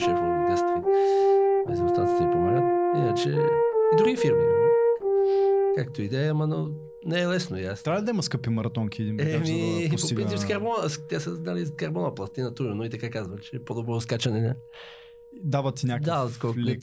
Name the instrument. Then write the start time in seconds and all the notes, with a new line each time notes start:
horn
0.00 F4
0.83 G4
1.67 F4
3.33 A#4
3.72 A4
4.17 A#4
5.00 G4
5.81 A#4